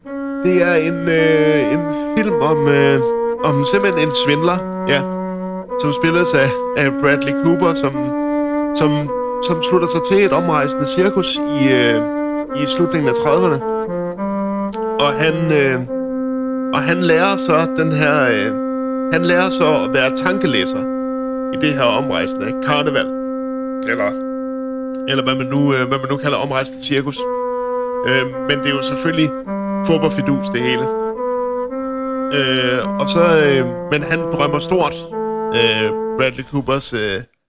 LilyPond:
\new Staff \with { instrumentName = "bassoon" } { \time 4/4 \tempo 4 = 53 cis'4 d'4 ais4 b4 | fis4 b4 cis'4 d'4 | b4 c'4 d'4 c'8 ais8 | a16 f16 g8 a8 f8 c'2~ |
c'1~ | c'1 | b4 c'4 g4 a8 b8 | c'4 g8 f8 e4 a4 | }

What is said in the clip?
Det er en, øh, en film om, øh, om simpelthen en svindler, ja, som spilles af, af Bradley Cooper, som, som, som slutter sig til et omrejsende cirkus i, øh, i slutningen af 30'erne. Og han, øh, og han lærer så den her... Øh, han lærer så at være tankelæser i det her omrejsende karneval. Eller, eller hvad, man nu, øh, hvad man nu kalder omrejsende cirkus. Øh, men det er jo selvfølgelig fodboldfidus, det hele. Øh, og så, øh, men han drømmer stort, øh, Bradley Coopers øh,